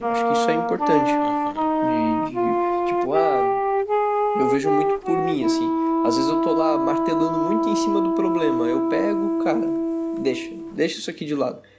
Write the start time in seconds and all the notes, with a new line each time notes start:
0.00 A#3
0.77 D4
1.53 D#4
2.30 F4
3.09 G4
3.85 G#4
4.59 G4
5.01 F#4
5.35 E4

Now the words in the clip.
Acho que isso é importante. Uhum. De, de, tipo, ah, eu vejo muito por mim, assim. Às vezes eu tô lá martelando muito em cima do problema. Eu pego, cara, deixa, deixa isso aqui de lado.